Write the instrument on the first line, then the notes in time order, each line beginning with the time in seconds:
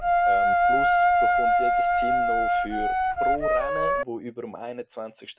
flute
0.00 F5
2.69 F#5
3.15 F5
3.39 D#5
3.59 C#5